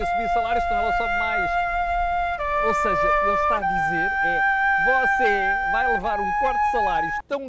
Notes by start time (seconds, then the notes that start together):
0.00 F5
2.38 D5
3.61 G5
6.02 G#5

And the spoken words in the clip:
a subir salários, senão ela sobe mais. Ou seja, ele está a dizer é você vai levar um corte de salários tão